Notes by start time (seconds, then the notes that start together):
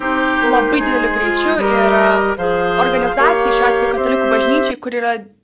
0.00 C4 D#4 G4 C5
0.41 A#3
0.79 G#3 G#4
1.21 F4
1.55 G3 G4 A#4 D#5
2.37 F3 G#4 C5 F5
3.15 A#3 G4 C#5
3.95 C4 C5 E5